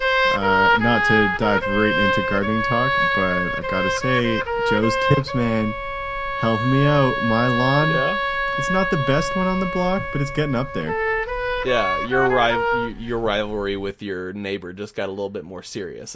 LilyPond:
\new Staff \with { instrumentName = "oboe" } { \time 4/4 \tempo 4 = 149 c''4 ais'4 gis'4. ais'8 | c''2 cis''2~ | cis''4 c''4 cis''8 c''8 ais'4 | c''4 cis''2.~ |
cis''1~ | cis''1~ | cis''2. a'4 | b'4 cis''4 fis'8 gis'8 ais'4 | }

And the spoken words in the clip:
Uh, not to dive right into gardening talk, but I gotta say, Joe's tips, man, helping me out. My lawn, Yeah. it's not the best one on the block, but it's getting up there. Yeah, your rival your rivalry with your neighbor just got a little bit more serious,